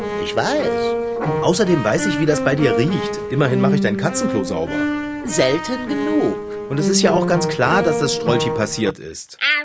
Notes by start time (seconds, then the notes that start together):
0.00 G#3
0.62 A#3
1.25 D#3
1.66 D#4
1.97 D4
2.27 C4
2.58 A#3
2.89 G#3
3.48 G3
4.07 C4
4.67 D4
5.28 D#4
5.87 G#3
6.77 G3
7.10 F3
7.34 D#3
7.69 A#3
8.27 D#3